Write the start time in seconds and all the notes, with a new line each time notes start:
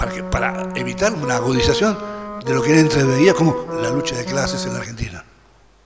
0.03 F#3
1.19 B3
1.53 A#3
1.82 G#3
2.44 A#3
3.02 B3
3.65 E3
4.24 F#3